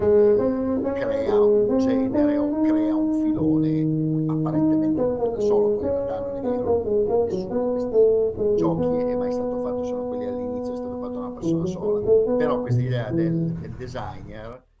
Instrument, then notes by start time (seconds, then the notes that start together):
tuba
0.00 G#3
0.38 C4
0.83 C#4
1.26 G#3
1.68 C4
2.13 D4
2.51 D#4
3.37 D#3
4.52 D#4
4.97 B3
5.19 A#3
5.37 G#3
5.82 C#4
6.43 B3
6.65 A#3
6.84 G#3
7.08 A#3
7.30 F#3
7.49 B3
7.91 A3
8.37 G#3
8.57 E3
8.77 B3
11.42 E3
11.61 F#3
11.81 G#3
12.05 A3
12.26 B3
12.68 B2
13.10 E3